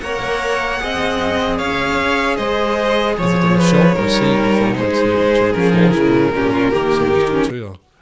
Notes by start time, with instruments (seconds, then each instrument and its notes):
0.00 cello A#3, viola A#4, violin C#5 F#5
0.79 cello C4, viola G#4, violin D#5
1.57 cello C#4, violin C#5 F5
2.36 cello G#3, violin C5 D#5
3.17 cello F3, violin C#5
3.57 violin B4
3.95 cello G3, viola D#4, violin A#4
4.75 cello G#3, violin G#4 C5
5.52 cello F3, viola C#4, violin A#4
5.73 viola D#4
5.90 cello C#3, viola E4
6.32 cello A#2, viola C#4, violin G4
6.52 violin F4
6.70 cello D#3, viola A#3, violin G4
7.13 viola D#4
7.31 viola C#4